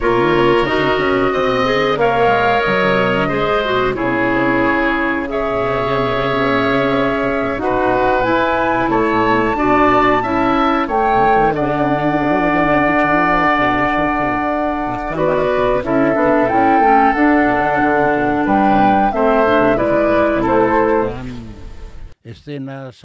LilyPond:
<<
  \new Staff \with { instrumentName = "flute" } { \time 4/4 \tempo 4 = 91 cis''4 dis''2 f''4 | dis''2 cis''2 | e''2.~ e''8 fis''8~ | fis''8 gis''4 a''2~ a''8~ |
a''8 g''4 fis''2~ fis''8~ | fis''2. d''4 | e''4 g''4 fis''2 | g''4 e''4 d''4 c''4 | }
  \new Staff \with { instrumentName = "oboe" } { \time 4/4 ais'2 dis''4 cis''4~ | cis''4 c''4 gis'2 | cis''2.~ cis''8 b'8~ | b'4. cis''4 d''4 e''8~ |
e''8 cis''4 d''2~ d''8~ | d''2. b'4 | a'1 | b'4 c''4 b'4 a'4 | }
  \new Staff \with { instrumentName = "clarinet" } { \time 4/4 f'4 fis'4. gis'8 ais'4~ | ais'4 gis'8 fis'8 e'2 | gis'2.~ gis'8 fis'8~ | fis'8 e'2 fis'4 e'8~ |
e'8 a'2.~ a'8~ | a'2. fis'4 | e'8 d'8 e'8 cis'8 d'2~ | d'4 c'8 d'8 e'2 | }
  \new Staff \with { instrumentName = "bassoon" } { \time 4/4 ais4 dis'8 cis'8 c'4 ais8 gis8 | fis4 gis4 cis2~ | cis4. cis'2 dis'8~ | dis'8 e'4 a4 d'4 cis'8~ |
cis'8 a4 d'2~ d'8~ | d'2. b4 | cis'8 b8 cis'8 a8 d'4 d4 | g4 a4 gis4 a4 | }
>>